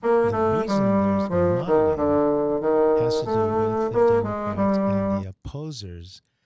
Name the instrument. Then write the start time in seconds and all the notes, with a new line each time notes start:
bassoon
0.02 A#3
0.31 A3
0.67 G3
1.29 F3
1.66 D#3
1.96 D3
2.61 D#3
3.25 A3
3.92 A#3
4.22 G#3
4.55 G3